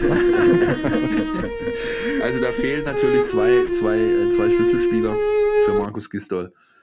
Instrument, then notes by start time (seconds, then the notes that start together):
viola
0.00 F4
0.71 D#4
1.45 A#4
2.90 G#4
3.29 F#4
3.67 F4
5.09 G#4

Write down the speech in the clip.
Was? Also da fehlen natürlich zwei, zwei, zwei Schlüsselspieler für Markus Gistol.